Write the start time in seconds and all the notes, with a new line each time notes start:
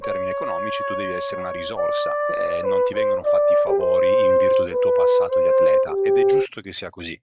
0.01 C#5
1.75 D5
2.63 B4
2.93 C5
3.24 D5
3.68 G4
3.80 C5
4.70 B4
5.28 C5
5.87 G4